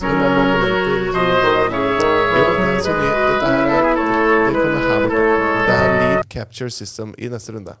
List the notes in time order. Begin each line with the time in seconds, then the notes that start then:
0.00 F#3 C#4 A#4 C#5
0.56 F#4
1.12 F3 C5 D#5
1.41 D#3
1.69 C#3 G#4 C#5 E5
1.97 D#3
2.29 E3
2.56 F#3
2.83 G#3 B4 D#5
3.12 F#4
3.39 C#4 E4 E5
3.67 B3 A4
3.82 G#4
3.94 A3 A4 C#5
4.51 G#3 B4
5.08 A3 A4 C#5
5.38 G#3
5.66 F#3 F#4 D#5